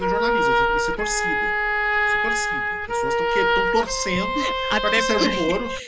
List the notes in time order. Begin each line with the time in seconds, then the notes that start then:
0.00 A#4
0.97 G#4
2.88 A#4
3.86 C5